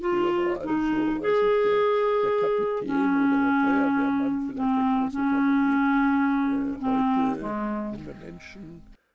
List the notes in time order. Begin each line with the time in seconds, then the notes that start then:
0.00 F4
0.64 D#4
1.20 G#4
2.84 C#4
4.54 C4
5.10 C#4
6.79 C4
7.38 G#3